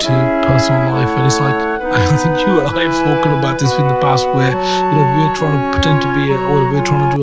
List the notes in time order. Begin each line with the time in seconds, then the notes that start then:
0.00 C#4 E4 G#4 E5
0.88 A3 C#5 F#5
1.79 B3 D#4 B4
2.68 E3 E4 G#5
3.60 B3 F#4 F#5
4.49 F#3 C#5 A5
5.36 C#4 G#5
5.82 F4
6.27 F#3 F#4 A#5
6.73 F4 G#5